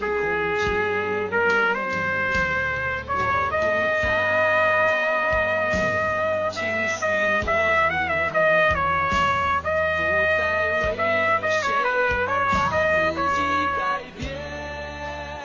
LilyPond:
\new Staff \with { instrumentName = "trumpet" } { \time 4/4 \tempo 4 = 137 gis'2. ais'4 | c''2. cis''4 | dis''1~ | dis''2. e''4 |
dis''4 e''4 fis''8 e''8 dis''4 | cis''2 dis''2~ | dis''4 e''4 dis''8 cis''8 b'4 | cis''4 dis''4 cis''2 | }